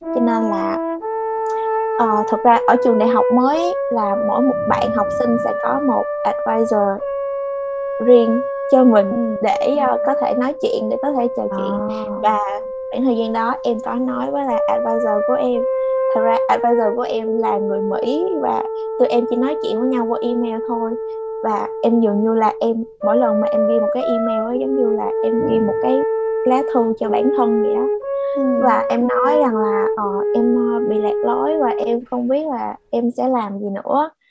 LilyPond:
\new Staff \with { instrumentName = "horn" } { \time 4/4 \tempo 4 = 60 e'4 a'4. b'4 cis''8 | d''2. cis''4~ | cis''4. d''4 c''4.~ | c''2~ c''8 d''4 c''8~ |
c''8 ais'8 a'2.~ | a'2. d''4 | e''8 gis'8 a'2 gis'4 | cis''4 b'8 a'8 gis'2 | }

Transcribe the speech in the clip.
Cho nên là uh, thực ra ở trường đại học mới là mỗi một bạn học sinh sẽ có một advisor riêng cho mình ừ. để uh, có thể nói chuyện để có thể trò chuyện à. và khoảng thời gian đó em có nói với là advisor của em thật ra advisor của em là người Mỹ và tụi em chỉ nói chuyện với nhau qua email thôi và em dường như là em mỗi lần mà em ghi một cái email ấy giống như là em ghi một cái lá thư cho bản thân vậy đó ừ. và em nói rằng là uh, em uh, bị lạc lối và em không biết là em sẽ làm gì nữa